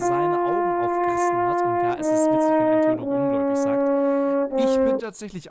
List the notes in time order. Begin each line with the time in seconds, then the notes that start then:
0.00 F4
1.97 D#4
3.00 C#4
4.50 C4